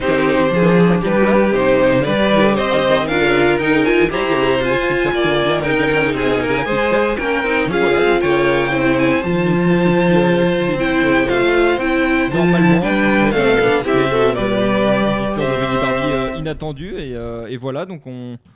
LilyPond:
<<
  \new Staff \with { instrumentName = "violin" } { \time 4/4 \tempo 4 = 117 c''2 b'4 c''4 | d''4 dis''4 f''4 g''8 gis''8 | ais''4 gis''2 g''4 | gis''2 g''4 f''4 |
g''4. gis''8 a''2~ | a''4 g''4 f''4 g''4 | a''4 g''4 f''4 e''4 | d''2 e''2 | }
  \new Staff \with { instrumentName = "violin" } { \time 4/4 g'4 gis'4 g'2 | b'4 c''4 ais'2 | c''2 d''4 ais'4 | gis'8 ais'8 c''4 ais'4 gis'4 |
cis''4 c''2.~ | c''1~ | c''4 b'4 a'4 g'8 a'8 | b'2 c''2 | }
  \new Staff \with { instrumentName = "viola" } { \time 4/4 dis'4 d'2 dis'4 | g'2 f'4 dis'8 f'8 | g'4 f'2 dis'4~ | dis'4 gis'4 cis'8 dis'8 f'4~ |
f'4 e'4 f'2~ | f'4 e'4 f'4 e'4 | f'8 e'8 d'4 c'8 d'8 e'8 fis'8 | g'1 | }
  \new Staff \with { instrumentName = "cello" } { \time 4/4 c'4 f4 g4 c4 | g4 c'4 d'4 dis'4 | e'4 f'4 ais4 dis'8 cis'8 | c'8 ais8 gis4 ais8 c'8 cis'8 c'8 |
ais4 c'4 f2~ | f4 c'4 a4 c'4 | f4 g4 a8 b8 c'4 | g2 c'2 | }
>>